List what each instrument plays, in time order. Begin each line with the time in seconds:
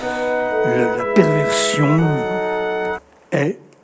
0.00 tuba B3, trombone D#4, horn B4, trumpet F#5
0.49 tuba A3
0.98 tuba G#3, trombone E4, trumpet E5
1.97 tuba F#3, trombone D#4, horn A4, trumpet F#5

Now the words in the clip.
la perversion est